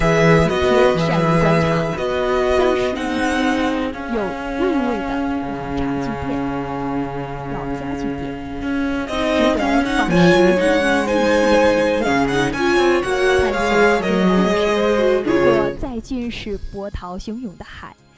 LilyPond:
<<
  \new Staff \with { instrumentName = "violin" } { \time 4/4 \tempo 4 = 122 e''4 dis''4 e''2 | dis''2 fis''2 | f''1~ | f''1~ |
f''2~ f''8 dis''4 f''8 | fis''8 gis''4 fis''4 gis''4.~ | gis''8 f''8 fis''8 gis''4 fis''4 f''8~ | f''8 dis''2~ dis''8 cis''4 | }
  \new Staff \with { instrumentName = "violin" } { \time 4/4 b'1~ | b'2 gis'2~ | gis'1~ | gis'1~ |
gis'1~ | gis'8 cis''2 c''4.~ | c''8 gis'4 cis''2~ cis''8~ | cis''2 c''4 gis'4 | }
  \new Staff \with { instrumentName = "viola" } { \time 4/4 gis'4 fis'4 gis'2 | fis'2 dis'2 | cis'1~ | cis'1~ |
cis'2~ cis'8 dis'4 cis'8 | dis'8 f'4 dis'8 cis'8 dis'4.~ | dis'8 cis'8 dis'8 f'4 fis'4 gis'8~ | gis'8 ais'8 gis'4. fis'8 f'4 | }
  \new Staff \with { instrumentName = "cello" } { \time 4/4 e4 b4 e2 | b2 c'2 | cis'2. cis4~ | cis1~ |
cis4. cis'4 c'4 cis'8~ | cis'8 f8 fis8 gis2~ gis8~ | gis8 cis4 cis'8 c'8 ais4 gis8~ | gis8 fis4 gis4. cis4 | }
>>